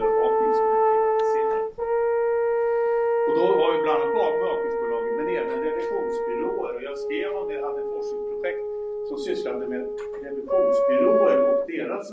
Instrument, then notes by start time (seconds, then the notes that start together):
horn
0.00 A4
1.78 A#4
6.85 G#4
10.47 C#5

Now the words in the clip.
övervakning som är privatiserat. Och då har vi bland annat bevakningsbolagen men även revisionsbyråer. Och jag skrev om det, hade ett forskningsprojekt som sysslade med revisionsbyråer och deras